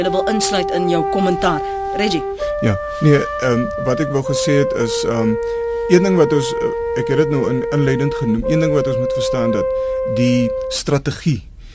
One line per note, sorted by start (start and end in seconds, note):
0.00 2.38 G4
2.38 4.18 D5
4.23 4.79 C5
4.79 8.39 A#4
8.42 10.82 C5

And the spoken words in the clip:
hulle wil insluit in jou kommentaar. Reggie. Ja, nee, ehm um, wat ek wou gesê het is ehm um, een ding wat ons uh, ek het dit nou in inleidend genoem, een ding wat ons moet verstaan dat die strategie